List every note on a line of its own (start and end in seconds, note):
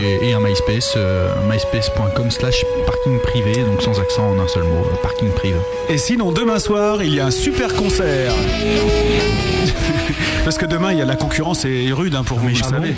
0.00 0.78 B4
0.78 2.32 C#5
2.32 6.22 B4
6.23 6.61 A#4
6.61 7.00 G#4
7.01 8.56 F#4
8.56 9.34 G#4
9.36 9.73 F#4
9.73 10.12 E4
10.13 11.69 D#4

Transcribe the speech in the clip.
Et, et un MySpace, euh, myspace.com slash parking privé, donc sans accent en un seul mot, parking privé. Et sinon, demain soir, il y a un super concert. Parce que demain, il y a la concurrence est rude hein, pour vous, vous Ah bon savez.